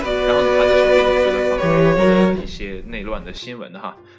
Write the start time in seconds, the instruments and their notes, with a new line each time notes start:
0.00 cello B3, viola F#4, violin B4 D5
1.57 cello E3, viola G4, violin C#5
1.96 cello F#3, viola F#4, violin A#4